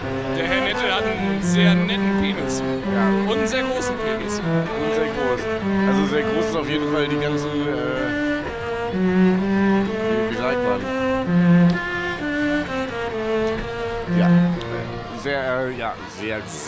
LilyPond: \new Staff \with { instrumentName = "cello" } { \time 4/4 \tempo 4 = 128 c4 c'8 b8 a8 g8 f4 | g4 c4 g4 a8 c'8 | b8 a8 gis8 e8 a4 b8 a8 | g4 a4 d2~ |
d4 d'4 ais4 fis4 | g4 a4 b4 c'4 | f4 f'4 d'4 c'8 ais8 | a4 ais4 f4 ais,4 | }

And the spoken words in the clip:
Der Herr Nettel hat einen sehr netten Penis ja, und einen sehr großen Penis. und sehr groß. Also sehr groß ist auf jeden Fall die ganzen, äh, wie, wie sagt man? Ja, äh, sehr, äh, ja, sehr groß.